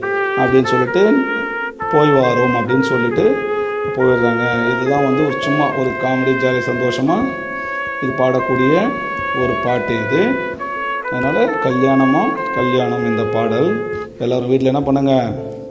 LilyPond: \new Staff \with { instrumentName = "trumpet" } { \time 4/4 \tempo 4 = 136 g'4. a'8 ais'2 | a'4 c''4 ais'4 gis'4~ | gis'4 ais'2 gis'4 | cis''4 c''2. |
cis''2. c''4 | cis''2 b'2 | cis''4 b'4 a'8 cis''4. | c''4 gis'2. | }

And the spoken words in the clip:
அப்படின்னு சொல்லிட்டு போய் வாரோம் அப்படின்னு சொல்லிட்டு போயிடுறாங்க. இதுதான் வந்து ஒரு சும்மா ஒரு காமெடி ஜாலி சந்தோஷமாக இது பாடக்கூடிய ஒரு பாட்டு இது. அதனால் கல்யாணமும் கல்யாணம் இந்த பாடல். எல்லோரும் வீட்டில் என்ன பண்ணுங்கள்